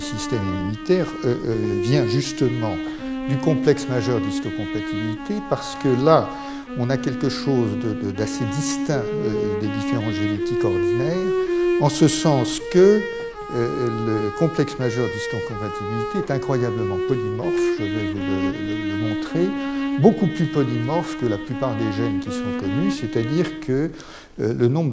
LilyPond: \new Staff \with { instrumentName = "viola" } { \time 4/4 \tempo 4 = 81 d'4 dis'4 f'4 dis'4 | c'4 cis'4 dis'4 cis'4~ | cis'4 b2 cis'4 | gis4 cis'8 dis'8 f'4 fis'8 f'8 |
dis'4 ais'4 gis'2 | ais'4 gis'4 fis'4. f'8 | dis'8 cis'8 dis'4 cis'4 dis'4~ | dis'4 cis'4 b8 cis'8 dis'4 | }